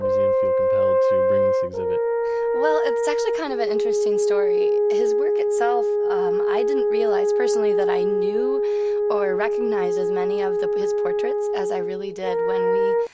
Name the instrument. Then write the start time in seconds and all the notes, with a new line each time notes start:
horn
0.00 C5
1.73 A#4
3.46 G#4
12.22 A#4